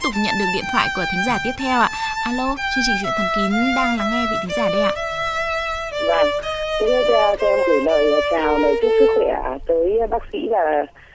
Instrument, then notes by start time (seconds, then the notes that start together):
violin
0.00 C6
0.13 A5
0.60 G5
1.58 A5
2.57 G5
3.03 E5
3.50 F5
3.97 E5
4.49 D5
4.95 E5
5.91 D5
6.42 D#5
6.86 D5
7.38 C5
7.88 D5
8.37 A#4
8.81 A4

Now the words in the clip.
tục nhận được điện thoại của thính giả tiếp theo ạ. Alo chương trình chuyện thầm kín đang lắng nghe vị thính giả đây ạ. Vâng Trước hết cho em gửi lời chào, lời chúc sức khỏe tới bác sĩ và